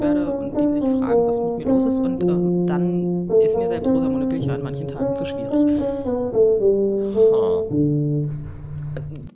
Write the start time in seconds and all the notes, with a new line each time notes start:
0.00 D4
0.24 C#4
0.54 D4
0.81 C4
1.07 A#3
1.65 C4
2.18 F3
3.29 A3
3.53 A#3
3.84 C4
4.41 C#3
4.98 C#4
5.50 D4
5.78 C#4
6.05 B3
6.33 A3
6.60 G3
7.14 A3
7.70 D3